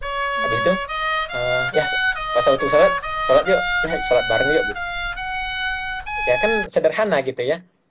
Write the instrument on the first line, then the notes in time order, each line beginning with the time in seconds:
oboe
0.01 C#5
0.88 D#5
1.28 F5
1.73 F#5
2.15 D#5
2.58 C#5
3.02 D#5
3.44 F5
3.89 F#5
4.74 F5
5.16 F#5
6.06 G#5